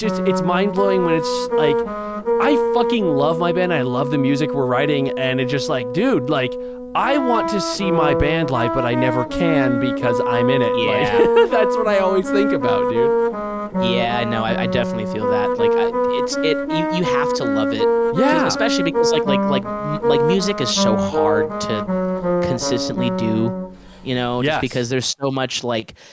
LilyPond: \new Staff \with { instrumentName = "bassoon" } { \time 4/4 \tempo 4 = 81 fis4 b4 ais8 gis8 ais4 | b1~ | b4. e'4 e4 e'8 | dis'8 cis'4 b4. ais8 b8 |
gis8 cis'8 b8 ais8 gis8 fis8 gis8 fis8~ | fis8 b8 ais8 b8 cis'8 dis'8 b8 cis'8 | ais8 c'8 cis'8 ais8 g8 gis8 ais8 gis8 | g8 dis8 gis8 fis8 f8 cis8 fis4 | }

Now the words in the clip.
just it's mind blowing when it's like I fucking love my band. I love the music we're writing, and it's just like, dude, like I want to see my band live, but I never can because I'm in it. Like, Yeah. that's what I always think about, dude. yeah i know I, I definitely feel that like I, it's it you you have to love it. Yeah. especially because like like like m- like music is so hard to consistently do you know just because there's so much like